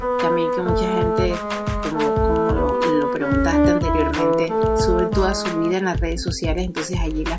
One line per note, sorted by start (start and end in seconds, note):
0.00 0.61 B3
0.64 1.28 A3
1.28 1.91 G#3
1.93 2.54 A3
2.54 3.18 B3
3.19 3.50 C#4
3.50 3.81 D4
3.81 4.13 E4
4.15 4.47 E3
4.48 5.09 A3
5.09 5.73 G#3